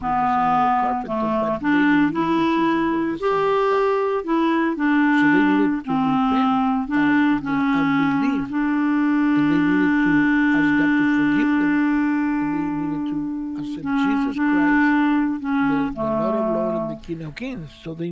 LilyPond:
\new Staff \with { instrumentName = "clarinet" } { \time 4/4 \tempo 4 = 113 b2 a4 d'4 | e'2 g'2 | e'4 d'2 c'4~ | c'4 d'4 cis'2 |
d'1~ | d'1~ | d'2 cis'4 d'4~ | d'4 cis'4 a2 | }